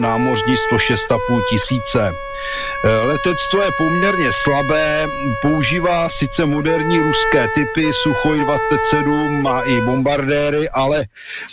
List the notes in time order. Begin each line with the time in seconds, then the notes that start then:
0.00 A4
1.09 B4
1.67 C#5
6.66 A4
7.82 B4
8.37 A4
9.45 B4